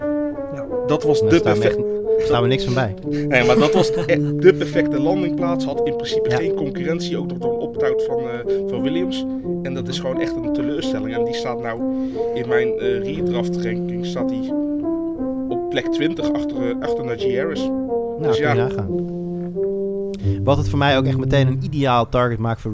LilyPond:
\new Staff \with { instrumentName = "tuba" } { \time 4/4 \tempo 4 = 89 d'8 cis'8 b8 a8 gis4 a8 g8 | fis8 d8 a4 d4 d'4 | c'8 ais8 a8 g8 f4 ais8 a8 | ais8 g8 c'4 f4 e'8 d'8 |
c'8 ais4 c'8 ais8 a8 g8 f8~ | f4 c'8 d'8 e'8 c'8 f'8 e'8 | d'8 c'8 ais8 g8 c'8 ais8 a8 g8 | f4 g4 g,4 c4 | }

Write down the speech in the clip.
Ja. Dat was Daar de staan we, perfecte... echt, staan we niks van bij. Nee, maar dat was de, de perfecte landingplaats. Had in principe Ja. geen concurrentie, ook nog door een opt-out van, eh, van Williams. En dat is Mhm. gewoon echt een teleurstelling. En die staat nou in mijn eh, redraft ranking staat hij op plek 20 achter, eh, achter Najee Harris. Nou, Dus kun je ja. nagaan. Wat het voor mij ook echt meteen een ideaal target maakt voor